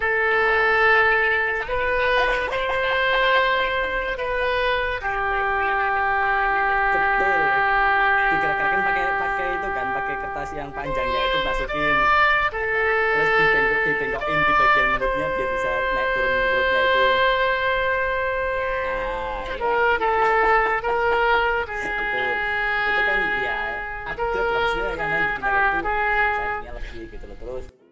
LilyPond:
\new Staff \with { instrumentName = "oboe" } { \time 4/4 \tempo 4 = 72 a'2 b'4 c''4~ | c''4 b'4 g'2~ | g'1~ | g'4 c''4 d''4 a'4~ |
a'4 d''4 c''2~ | c''2.~ c''8 ais'8 | a'4 ais'4 gis'2~ | gis'4 ais'4 gis'8 g'8 gis'4 | }